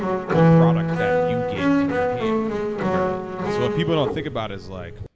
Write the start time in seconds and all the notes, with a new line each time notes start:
0.00 F#3
0.33 E3
0.94 B3
1.58 C#4
1.90 B3
2.20 A3
2.49 G#3
2.81 F#3
3.44 G#3